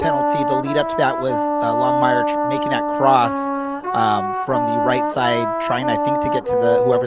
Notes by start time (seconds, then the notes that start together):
0.00 D4
0.64 E4
1.27 D4
3.20 C#4
3.83 F#4
4.51 D4
5.17 E4
5.80 D4
6.43 B3